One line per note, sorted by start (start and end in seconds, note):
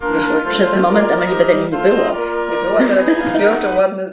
0.00 0.42 A#3
0.00 0.43 D4
0.00 0.84 F4
0.00 0.43 A#4
0.43 0.86 A3
0.43 1.28 F4
0.43 0.85 C5
0.85 1.27 A#3
0.85 1.71 A#4
0.85 1.26 D5
1.26 1.48 F3
1.26 1.70 G4
1.26 1.68 D#5
1.50 1.71 G3
1.70 2.14 A3
1.70 2.97 F4
1.70 2.12 C5
1.70 1.92 F5
1.93 2.12 D#5
2.12 2.96 A#3
2.12 2.95 A#4
2.12 2.96 D5
2.95 3.38 B3
2.95 3.80 D#4
2.95 3.37 G#4
2.95 3.18 D#5
3.19 3.40 F5
3.37 3.62 A#3
3.37 3.58 A#4
3.37 3.80 F#5
3.62 3.80 G#3
3.62 3.80 B4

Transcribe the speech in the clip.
Wyszło jest Przez dostępne. moment Amelii Bedeli nie było. Nie było, teraz jest zbiorcze, ładne.